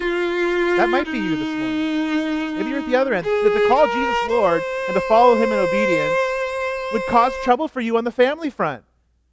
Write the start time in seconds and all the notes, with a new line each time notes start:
0.00 F4
1.05 D#4
3.23 G#4
3.75 A#4
4.29 C5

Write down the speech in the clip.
That might be you this morning. Maybe you're at the other end. That to call Jesus Lord and to follow him in obedience would cause trouble for you on the family front.